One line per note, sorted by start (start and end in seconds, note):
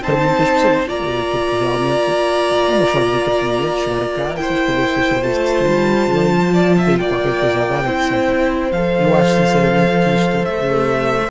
0.00 0.87 C4
0.00 0.87 D#4
0.00 0.88 C5
0.00 0.89 A5
0.87 5.21 A#3
0.87 4.35 F4
0.87 4.36 D5
0.87 4.36 A#5
4.36 5.22 E4
4.36 6.53 C5
4.36 5.22 G5
5.21 5.65 A3
5.21 7.83 F4
5.21 6.96 A5
5.66 6.10 G3
6.11 6.98 F3
6.53 6.75 D5
6.77 6.99 E5
6.97 7.84 A#3
6.97 7.86 D5
6.97 8.71 G5
7.84 8.71 C4
7.84 8.72 E4
7.84 11.29 C5
8.71 10.45 F3
8.71 11.29 A4
8.71 10.45 F5
10.45 11.29 A3
10.45 11.29 E5